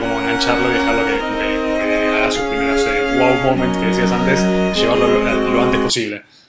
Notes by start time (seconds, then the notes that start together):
0.00 A#3 C#4 A#4 F#5
1.17 C4 D#4 D#5
1.81 G#4
2.33 C#4 F5
2.41 C#4
3.54 F#3 A#4 D#5
4.74 G#3 C4 G#4
5.31 F#4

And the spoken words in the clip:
como engancharlo y dejarlo que como que, como que haga su primer wow moment que decías antes, llevarlo lo, antes posible.